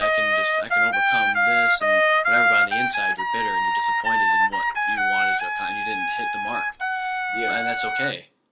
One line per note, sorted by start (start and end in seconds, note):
0.00 0.66 D#5
0.70 0.92 F5
0.92 1.34 G5
1.34 1.79 F5
1.80 2.24 D#5
2.24 2.69 F5
2.70 2.92 G5
2.92 3.15 G#5
3.17 4.04 A#5
4.04 4.49 A5
4.51 4.74 A#5
4.74 4.97 G#5
4.97 5.39 F#5
5.39 6.74 G#5
6.79 8.12 F#5